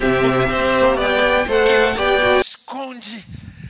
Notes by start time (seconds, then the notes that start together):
0.00 C3 C4 G4 E5
0.45 C4 G4 C5
0.95 B3 D5 G5
1.46 A3 A4 C5 F#5
1.96 B3 G4 D5 G5
2.21 F#4